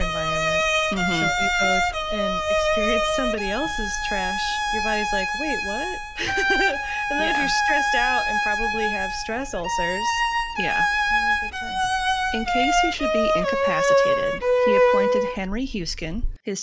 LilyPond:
\new Staff \with { instrumentName = "violin" } { \time 4/4 \tempo 4 = 125 dis''2 f''2 | dis''2. gis''4~ | gis''1~ | gis''4 g''4 gis''2~ |
gis''1 | ais''2 gis''2 | fis''2 f''4 dis''4 | cis''2 b'2 | }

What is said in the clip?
environment. Mhm. So when you go and experience somebody else's trash, your body's like, wait, what? and then if you're stressed out and probably have stress ulcers, yeah. not a good time. In case he should be incapacitated, he appointed Henry Heusken, his